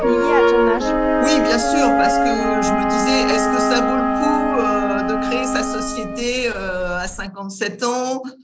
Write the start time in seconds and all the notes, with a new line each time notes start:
0.00 A#3 F4 A#4 C#5
0.77 C4 D#4 G#4 D#5
1.57 C#4 F5
2.34 G#3 C4 D#5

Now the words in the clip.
liées à ton âge? Oui, bien sûr, parce que je me disais, est-ce que ça vaut le coup euh, de créer sa société euh, à 57 ans?